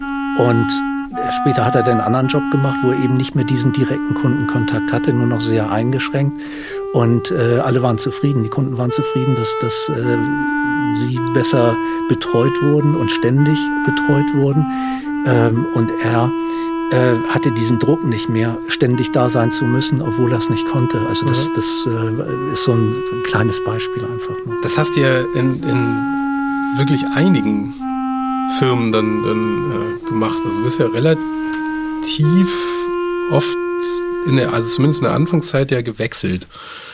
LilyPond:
\new Staff \with { instrumentName = "clarinet" } { \time 4/4 \tempo 4 = 54 cis'4 b4 cis'4 d'4~ | d'2 g'2 | a'4 d'4 e'4 f'8 e'8 | d'4 c'8 d'8 e'2~ |
e'4 dis'4 e'2 | fis'2 f'4 cis'4~ | cis'4 c'4 f'4 e'4 | dis'4 f'2. | }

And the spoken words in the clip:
und Später hat er dann einen anderen Job gemacht, wo er eben nicht mehr diesen direkten Kundenkontakt hatte, nur noch sehr eingeschränkt. Und äh, alle waren zufrieden. Die Kunden waren zufrieden, dass, dass äh, sie besser betreut wurden und ständig betreut wurden. Ähm, und er äh, hatte diesen Druck nicht mehr, ständig da sein zu müssen, obwohl er es nicht konnte. Also das, mhm. das äh, ist so ein, ein kleines Beispiel einfach nur. Das hast du ja in, in wirklich einigen Firmen dann, dann äh, gemacht. Also du bist ja relativ oft in der, also zumindest in der Anfangszeit ja gewechselt.